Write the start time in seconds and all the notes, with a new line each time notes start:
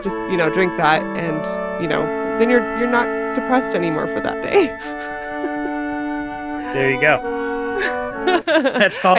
0.00 A3 E4 A4 C#5
0.92 G3
1.21 F#3 A3 D5
1.80 A3 C#4 E5
4.80 D4 F#5
6.61 B3 B4
7.20 A#3 C#4 F#4
7.80 B3 D5
8.11 A3 C#4 C#5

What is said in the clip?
Just you know drink that, and you know then you're you're not depressed anymore for that day. there you go. That's called.